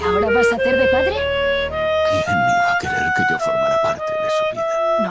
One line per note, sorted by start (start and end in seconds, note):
0.00 0.26 G#4
0.26 0.54 A#4
0.57 1.13 C5
1.14 1.70 C#5
1.70 2.25 D#5
2.25 2.82 F5
2.83 3.39 F#5
3.39 3.95 E5
3.97 4.54 D#5
4.54 5.07 E5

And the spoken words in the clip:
¿Ahora vas a hacer de padre? ¿Quién iba a querer que yo formara parte de su vida? ¿No